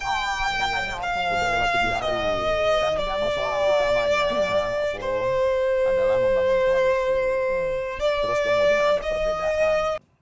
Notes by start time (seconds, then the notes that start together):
0.00 G5
1.02 F5
2.01 D#5
2.98 D5
5.00 C5
8.00 D5
9.02 D#5